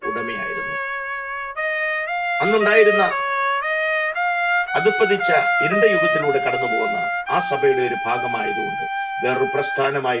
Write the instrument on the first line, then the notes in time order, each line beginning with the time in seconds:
trumpet
0.02 C#5
1.55 D#5
2.07 F5
2.59 D#5
3.10 C#5
3.61 D#5
4.14 F5
4.66 F#5
5.19 F5
5.70 D#5
6.21 F5
7.26 G5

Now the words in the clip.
ഉടമയായിരുന്നു. അന്നുണ്ടായിരുന്ന അതുപ്പതിച്ച ഇരുണ്ട യുഗത്തിലൂടെ കടന്നു പോകുന്ന ആ സഭയുടെ ഒരു ഭാഗമായതുകൊണ്ട് വേറൊരു പ്രസ്ഥാനമായി